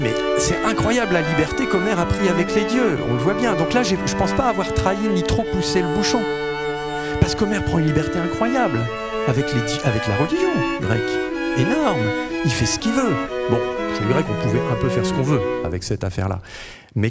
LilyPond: <<
  \new Staff \with { instrumentName = "violin" } { \time 4/4 \tempo 4 = 122 d''4 e''8 fis''8 g''4 fis''4 | e''2 d''2 | e''2. fis''4~ | fis''1 |
e''2. fis''4 | gis''4 a''4 fis''4 gis''4 | fis''4 gis''4 fis''8 e''8 dis''4 | e''4 dis''8 cis''4. b'4 | }
  \new Staff \with { instrumentName = "violin" } { \time 4/4 a'2 d''8 e''8 fis'4 | b'4 a'8 g'8 fis'2 | b'4 a'2.~ | a'1~ |
a'2 cis''4 d''4~ | d''4 cis''4 b'2~ | b'2 cis''4 b'4~ | b'8 ais'8 b'4. ais'8 fis'4 | }
  \new Staff \with { instrumentName = "viola" } { \time 4/4 fis'4 e'4 d'2~ | d'4 cis'4 d'2~ | d'4 cis'2 d'4~ | d'1 |
e'2 a'2 | b'4 e'4 fis'4 e'4 | dis'4 e'8 dis'8 cis'4 fis'4 | e'8 fis'8 gis'4 fis'8. e'16 dis'4 | }
  \new Staff \with { instrumentName = "cello" } { \time 4/4 d'4 cis'4 b4 a4 | g4 a4 d2 | g4 a2 d4~ | d2. d'4~ |
d'4 cis'4 a4 d'4 | b4 cis'4 dis'4 cis'4 | b4 e'4 ais4 b4 | gis8 fis8 e4 fis4 b,4 | }
>>